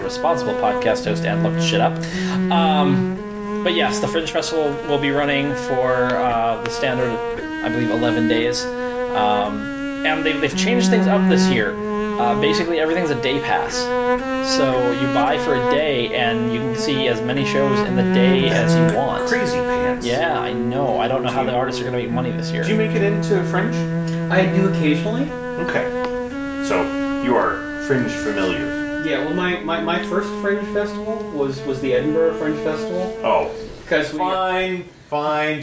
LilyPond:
\new Staff \with { instrumentName = "cello" } { \time 4/4 \tempo 4 = 57 b4 e4 fis4 gis4 | ais4 b4 ais4 dis'4 | b4 cis'4 fis4 gis4 | ais4 b8 c'8 cis'8 b8 a4~ |
a8 gis8 fis8 e8 b4 b,4~ | b,4 e2. | b4 cis'4 d'2 | gis2 a2 | }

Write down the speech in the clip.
responsible podcast host and looked shit up. Um, but yes, the Fringe Festival will be running for uh, the standard, I believe, 11 days. Um, and they've, they've changed things up this year. Uh, basically, everything's a day pass. So you buy for a day, and you can see as many shows in the day as you want. Crazy pants. Yeah, I know. I don't know how you- the artists are going to make money this year. Do you make it into Fringe? I do occasionally. Okay. So you are Fringe familiar. Yeah, well, my, my, my first Fringe festival was, was the Edinburgh Fringe Festival Oh, because we, fine, fine.